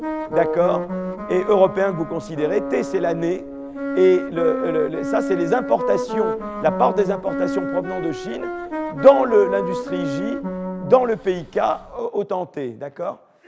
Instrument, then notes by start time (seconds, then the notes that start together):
bassoon
0.00 D#4
0.30 D#3
0.58 F3
0.88 F#3
1.16 G#3
2.34 C#3
3.73 C#4
4.35 C4
4.91 C#4
5.75 B3
6.07 A3
6.39 G#3
6.65 F#3
7.25 C#4
7.82 F#4
8.39 F4
8.70 D#4
8.95 C#4
9.26 B3
9.84 C#4
10.42 F#3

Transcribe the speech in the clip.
d'accord? Et européen que vous considérez. T, c'est l'année. Et ça, c'est les importations, la part des importations provenant de Chine dans l'industrie J, dans le pays K, au temps T, d'accord?